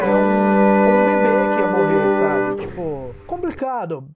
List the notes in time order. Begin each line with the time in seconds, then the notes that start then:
0.00 G3 D4 B4
1.72 G4